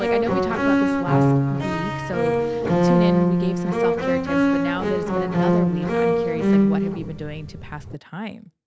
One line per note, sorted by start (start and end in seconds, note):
0.00 0.27 A#3
0.28 0.55 F#3
0.56 1.07 C#4
1.07 1.60 C#3
1.60 2.13 D#4
2.13 2.66 A#3
2.68 3.72 F3
3.72 3.98 A#3
4.00 4.26 C4
4.26 4.79 C#4
4.81 5.07 G#3
5.07 5.33 F#3
5.34 5.87 F3
5.88 6.39 A#3
6.39 6.92 G3